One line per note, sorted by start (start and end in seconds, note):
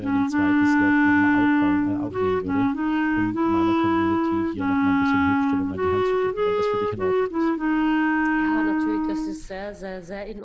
0.00 0.29 C#4
0.29 2.10 D4
2.10 2.41 F#4
2.44 2.73 C#4
2.73 3.33 D#4
3.33 4.54 E4
4.56 5.74 C#4
5.74 6.33 F#4
6.33 6.94 G#4
6.97 7.27 F#4
7.30 7.56 E4
7.56 9.38 D#4